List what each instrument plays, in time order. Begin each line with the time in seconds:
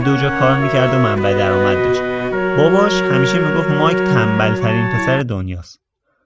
0.00 cello A#3, viola C#4, trumpet C#5, clarinet F#5
0.59 viola F#4, clarinet E5
1.16 cello B3, trumpet B4, clarinet D#5
1.76 cello B2
2.31 cello F#3, trumpet A#4, clarinet C#5
4.60 trumpet C#5, clarinet A5
4.92 viola E4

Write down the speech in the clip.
دو جا کار می‌کرد و منبع درآمد داشت. باباش همیشه می‌گفت مایک تنبل ترین پسر دنیاست.